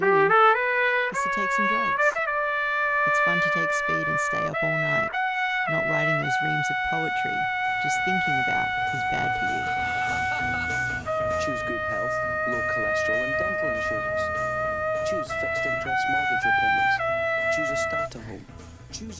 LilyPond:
\new Staff \with { instrumentName = "trumpet" } { \time 4/4 \tempo 4 = 106 g'8 a'8 b'4 cis''4. d''16 e''16 | d''1 | e''4 fis''4 e''4 fis''4~ | fis''1~ |
fis''2.~ fis''8 dis''8~ | dis''1~ | dis''2. e''4 | fis''4 g''4 e''2 | }